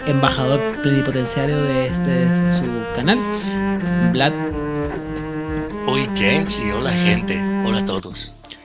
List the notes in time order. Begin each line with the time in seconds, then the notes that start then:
0.00 C4
0.36 A3
0.75 D4
1.14 A#3
1.49 C4
1.88 F3
2.65 A#3
3.03 G#3
3.42 G3
3.81 F3
4.16 D#3
4.52 D3
4.95 D#3
5.70 G#3
6.08 G3
6.47 G#3
6.85 F3
7.18 G3